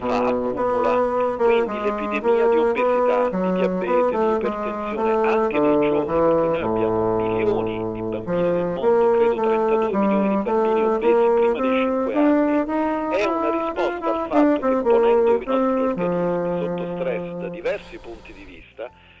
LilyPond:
\new Staff \with { instrumentName = "bassoon" } { \time 4/4 \tempo 4 = 109 b,4 b4. ais8 gis4 | ais4 b4 fis4 b8 a8 | gis4 a4 d4 e4 | a,2. f4 |
ais4 a4 g4 a4 | ais4 c'4 d'4 dis'4 | e'4 f'8 e'8 d'8 c'8 ais4 | c'4 f2. | }